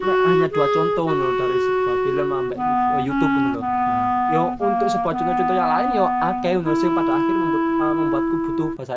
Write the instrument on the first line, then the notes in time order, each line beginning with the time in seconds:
clarinet
0.00 F#4
0.49 G#4
1.04 F#4
2.54 B3
3.05 C#4
3.58 B3
4.57 A#3
5.11 B3
6.61 E4